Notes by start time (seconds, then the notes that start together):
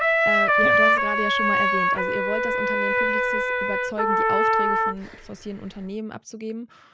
0.00 E5
0.47 D5
0.97 C#5
1.96 B4
3.97 A4